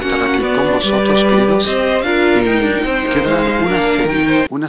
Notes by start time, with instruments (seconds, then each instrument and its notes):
0.00 cello A#3, viola C#4, violin F#4 F#5
0.40 cello B3, viola B3, violin D5
0.64 viola D4
0.82 cello G3, viola G4, violin B4
1.64 cello C4, violin C5 D#5
2.01 cello D4, viola F4, violin A#4 F5
2.45 viola D#4, cello D#4, violin G5
2.62 cello D4
2.84 cello C4, violin C5
3.07 cello A#3
3.25 cello G#3, violin F5
3.64 cello A#3, viola D4, violin A#4
4.04 cello D#3, viola D#4, violin G5
4.27 violin C5